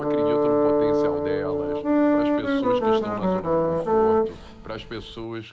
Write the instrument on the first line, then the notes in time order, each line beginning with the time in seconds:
bassoon
0.00 D3
1.82 D4
2.42 C#4
2.61 B3
2.79 A3
3.00 G#3
3.20 F#3
3.42 E3
3.84 A3